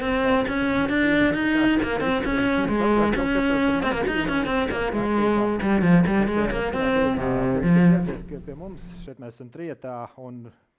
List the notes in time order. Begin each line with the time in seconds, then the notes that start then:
0.00 C4
0.48 C#4
0.89 D4
1.34 D#4
1.82 A#3
2.00 C4
2.24 C#4
2.68 G#3
3.15 C#4
3.83 C4
3.92 A#3
4.07 D#4
4.28 C#4
4.46 C4
4.70 A#3
4.92 G#3
5.62 G3
5.81 F3
6.06 G3
6.27 G#3
6.50 A#3
6.73 C4
7.17 C3
7.62 F3